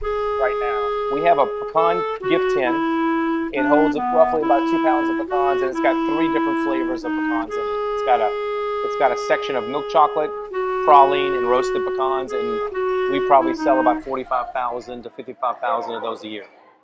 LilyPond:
\new Staff \with { instrumentName = "clarinet" } { \time 4/4 \tempo 4 = 137 gis'1 | a'4 fis'4 e'2 | d'4 b4 e'2 | fis'4 e'2. |
dis'4 gis'2.~ | gis'1 | fis'1 | gis'4 fis'4. e'8 dis'4 | }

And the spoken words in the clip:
right now? We have a pecan gift tin. It holds roughly about two pounds of pecans, and it's got three different flavors of pecans in it. It's got a, it's got a section of milk chocolate, praline, and roasted pecans, and we probably sell about 45,000 to 55,000 of those a year.